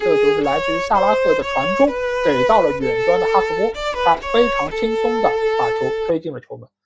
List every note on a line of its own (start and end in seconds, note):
0.00 0.43 G#4
0.43 0.90 C#5
0.95 1.42 C5
1.42 1.87 C#5
1.87 2.80 B4
2.80 3.74 A4
3.74 3.94 D5
3.94 4.17 B4
4.22 4.69 C#5
4.70 6.10 A4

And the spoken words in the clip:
这个球是来自于萨拉赫的传中，给到了远端的哈克波，他非常轻松的把球推进了球门。